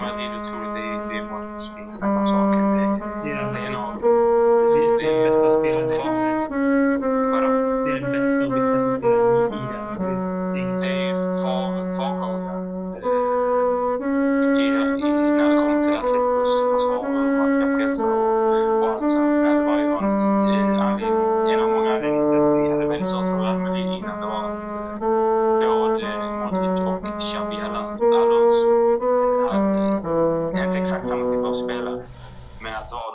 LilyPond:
\new Staff \with { instrumentName = "bassoon" } { \time 4/4 \tempo 4 = 60 gis2 g4 gis4 | ais4 dis4 dis'8 cis'8 c'4 | cis'8 c'8 ais8 gis8 fis2~ | fis4 b4 cis'4 d'4 |
b4 cis'4 a4 d'4 | g4 a4 d4 fis4 | gis4 a4 gis8 fis8 gis4 | ais4 b8 g8 e8 fis8 b,4 | }